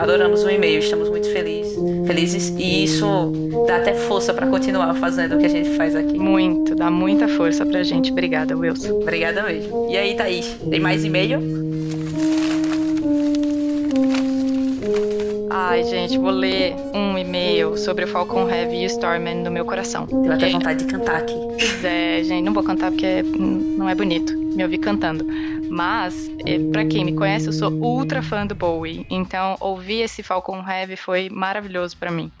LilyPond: \new Staff \with { instrumentName = "tuba" } { \time 4/4 \tempo 4 = 68 gis2 f4 dis4 | ais4 c'4 d'4 dis'4 | d'4 c'4 gis4 ais4 | dis4.~ dis16 dis'4 d'4 c'16~ |
c'8. gis4 ais8 c'8 cis'4 gis16~ | gis8. ais2 c'4 ais16~ | ais8. dis'2.~ dis'16~ | dis'2 dis2 | }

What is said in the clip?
Adoramos o e-mail, estamos muito felizes, felizes e isso dá até força para continuar fazendo o que a gente faz aqui. Muito, dá muita força pra gente. Obrigada, Wilson. Obrigada mesmo. E aí, Thaís, tem mais e-mail? Ai, gente, vou ler um e-mail sobre o Falcon Heavy e o Starman no meu coração. Eu até vontade de cantar aqui. Pois é, gente, não vou cantar porque não é bonito me ouvir cantando. Mas, é, para quem me conhece, eu sou ultra fã do Bowie. Então, ouvir esse Falcon Heavy foi maravilhoso para mim.